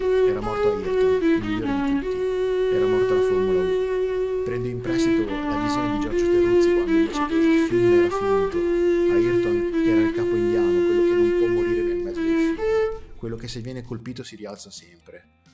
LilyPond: \new Staff \with { instrumentName = "viola" } { \time 4/4 \tempo 4 = 148 fis'4 gis'4 fis'4 e'8 dis'8 | cis'4 fis'2.~ | fis'1 | e'4 d'2 f'4~ |
f'4 e'8 d'8 e'4 f'4 | g'4 f'2. | e'4 f'2.~ | f'2 e'4 a'4 | }